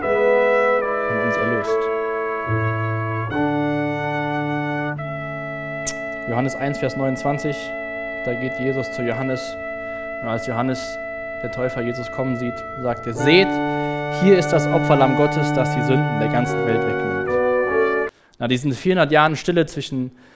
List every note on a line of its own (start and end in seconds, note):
0.00 1.63 G#3
0.00 0.82 B3
0.00 1.66 B4
0.00 0.81 E5
0.81 3.30 E4
0.81 1.63 D5
1.63 2.46 A3
1.63 16.45 A4
1.63 3.30 C#5
2.47 3.29 A2
3.30 4.92 D3
3.30 4.97 D4
3.30 4.94 F#5
4.92 13.14 A3
4.92 13.15 C#4
4.92 13.18 E5
13.15 16.45 D3
13.15 16.43 D4
13.15 17.26 F#5
16.43 17.27 A#3
16.43 17.25 C#4
16.43 18.09 F#4
17.25 17.66 B3
17.25 17.69 B3
17.25 18.08 D5
17.68 18.09 A3
17.68 18.09 C#4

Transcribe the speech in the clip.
und uns erlöst. Johannes 1, Vers 29, da geht Jesus zu Johannes und als Johannes, der Täufer, Jesus kommen sieht, sagt er, seht, hier ist das Opferlamm Gottes, das die Sünden der ganzen Welt wegnimmt. Nach diesen 400 Jahren Stille zwischen